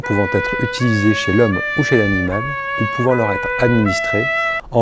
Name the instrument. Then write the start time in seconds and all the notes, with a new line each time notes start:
trumpet
0.02 B4
0.79 C#5
1.52 D5
2.31 C#5
3.09 B4
3.85 E5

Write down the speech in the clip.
pouvant être utilisée chez l'homme ou chez l'animal, ou pouvant leur être administrée en